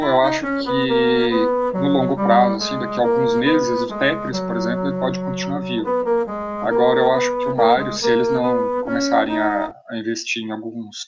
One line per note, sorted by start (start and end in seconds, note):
0.00 0.20 E4
0.22 0.41 D#4
0.41 0.63 C#4
0.65 0.86 B3
0.88 1.29 A#3
1.29 1.72 B3
1.72 2.16 F#3
2.16 2.58 G3
2.58 3.01 G#3
3.01 3.43 A#3
3.43 3.86 B3
3.89 4.31 G#3
4.31 5.82 F#3
5.84 6.04 B3
6.04 6.26 A#3
6.26 6.68 G#3
6.68 7.11 A#3
7.11 7.54 B3
7.56 7.76 A#3
7.76 7.98 G#3
8.02 8.41 A#3
8.41 8.84 B3
8.84 9.27 C#4
9.27 9.70 D#4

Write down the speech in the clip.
Eu acho que no longo prazo, assim, daqui a alguns meses, o Tetris, por exemplo, ele pode continuar vivo. Agora eu acho que o Mario, se eles não começarem a, a investir em alguns